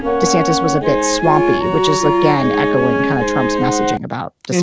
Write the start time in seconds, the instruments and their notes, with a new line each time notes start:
0.00 tuba A#3, viola C#4, saxophone C#5, flute F#5
0.79 tuba G#3, viola D#4, saxophone C5, flute G#5
1.21 viola F4, saxophone C#5
1.60 tuba F#3, viola F#4, flute A#5
1.99 viola F4
2.36 tuba G#3, viola D#4, flute G#5
2.78 viola C#4
3.18 viola D#4, saxophone C5
3.58 flute F#5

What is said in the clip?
DeSantis was a bit swampy, which is again echoing kind of Trump's messaging about DeSantis.